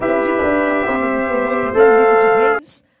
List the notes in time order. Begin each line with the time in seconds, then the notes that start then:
0.00 E4 G4 B4 E5
0.42 D4
0.86 C4 C5
1.28 B3
1.73 A3 A4 F5